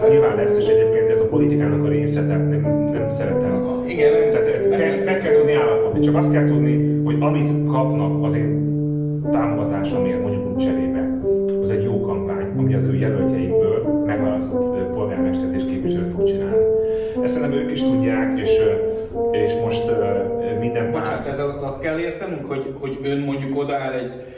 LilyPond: \new Staff \with { instrumentName = "tuba" } { \time 4/4 \tempo 4 = 91 a8 gis8 a4 d2 | d'8 cis'8 b4 a4 g4 | a4 d2.~ | d2 d'4 b4 |
c'4 g2 c4 | c'8 a8 d'8 c'8 b4 c'4 | f8 g8 a4 b4 c'4 | a4 ais2. | }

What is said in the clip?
lesz. Nyilván lesz, és egyébként ez a politikának a része, tehát nem, nem szeretem. Aha, igen, nem. Tehát nem, kell, nem, meg kell tudni állapodni. Csak azt kell tudni, hogy amit kapnak az én támogatásomért, mondjuk úgy cserébe, az egy jó kampány, ami az ő jelöltjeikből megválasztott polgármestert és képviselőt fog csinálni. Ezt szerintem ők is tudják, és és most uh, minden párt... Bocsánat, ezzel azt kell értenünk, hogy, hogy ön mondjuk odaáll egy